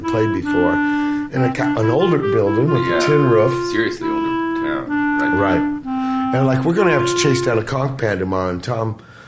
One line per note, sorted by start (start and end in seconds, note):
0.00 0.41 E4
0.41 1.29 D4
1.32 1.54 C4
1.55 1.77 D4
1.78 1.96 E4
1.96 2.18 F4
2.19 2.41 G4
2.42 2.64 E4
2.64 3.97 F4
3.98 4.84 E4
4.84 5.81 D4
5.81 6.70 C4
6.74 7.62 F4